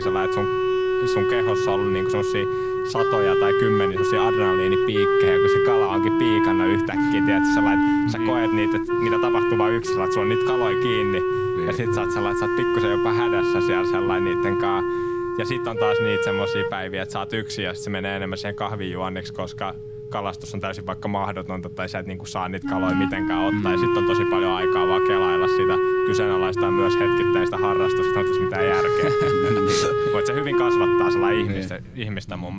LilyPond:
\new Staff \with { instrumentName = "clarinet" } { \time 4/4 \tempo 4 = 61 fis'2. g'4 | fis'4 g'4 e'4 d'4~ | d'16 e'8. f'4 fis'2 | f'1 |
ais'4 gis'2.~ | gis'2. cis'8 dis'8 | f'4 fis'2 f'4 | fis'4 gis'2 f'4 | }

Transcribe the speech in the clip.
sä lähet sun sun kehossa ollut niinku semmosia satoja tai kymmeniä semmosia adrenaliinipiikkejä, kun se kala onkin piikannut yhtäkkiä, tiedät, sä, lait, sä niin. koet niitä, että mitä tapahtuu vaan yksin, että sulla on niitä kaloja kiinni. Niin, ja sit sä oot sellainen, että sä oot pikkusen jopa hädässä siellä sellainen niiden kanssa. Ja sitten on taas niitä semmoisia päiviä, että sä oot yksin ja se menee enemmän siihen kahvijuonniksi, koska kalastus on täysin vaikka mahdotonta tai sä et niinku saa niitä kaloja mitenkään ottaa. Mm. Ja sitten on tosi paljon aikaa vaan kelailla sitä, kyseenalaistaa myös hetkittäin sitä harrastusta, että onko tässä mitään järkeä. niin. Voit se hyvin kasvattaa sellainen niin. ihmistä, ihmistä mun